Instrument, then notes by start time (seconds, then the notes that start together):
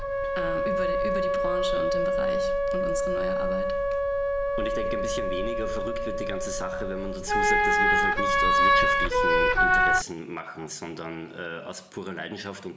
oboe
0.00 C#5
7.26 G#4
8.16 C#5
9.10 B4
9.55 F#4